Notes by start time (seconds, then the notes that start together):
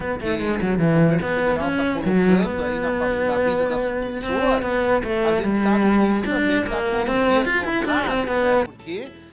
0.00 B3
0.20 A3
0.40 G#3
0.61 F#3
0.78 E3
1.22 B3
1.60 C#4
2.05 F#3
2.43 B3
4.22 C4
4.62 B3
5.03 A3
5.43 G3
6.25 D4
6.66 A#3
7.06 C4
7.45 F4
7.64 E4
7.85 D4
8.06 C4
8.27 B3